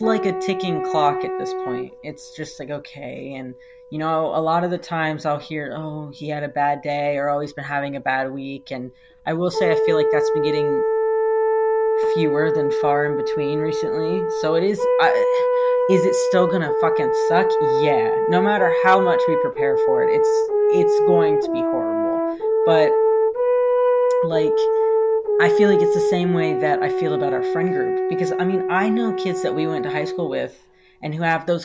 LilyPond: \new Staff \with { instrumentName = "horn" } { \time 4/4 \tempo 4 = 63 fis'2 b'2~ | b'1~ | b'2 a'2~ | a'2.~ a'8 b'8~ |
b'4. a'2 b'8~ | b'8 a'4 gis'4 e'4 a'8~ | a'8 b'4 a'4 gis'4 fis'8~ | fis'1 | }